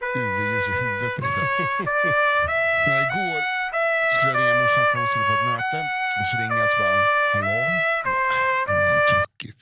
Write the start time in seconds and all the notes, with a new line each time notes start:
0.01 B4
1.21 C#5
1.85 D5
2.47 E5
3.09 F#5
3.72 E5
4.33 D5
4.95 C#5
5.58 F#5
6.49 D5
7.41 E5
8.04 C5
8.66 D5